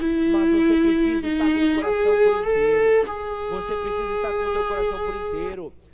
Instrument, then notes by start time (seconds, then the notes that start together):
viola
0.00 E4
1.23 D#4
1.82 G#4
2.43 A4
3.06 G#4